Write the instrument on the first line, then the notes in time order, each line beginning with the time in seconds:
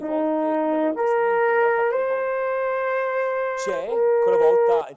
horn
0.00 D#4
0.95 A#4
1.91 C5
3.88 A#4